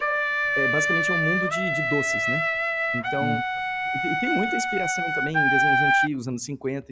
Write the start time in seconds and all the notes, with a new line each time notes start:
0.00 D5
1.50 E5
3.03 F#5
5.33 G5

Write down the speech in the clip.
É, basicamente é um mundo de, de doces, né? Então, Hum. e, e tem muita inspiração também em desenhos antigos, anos 50.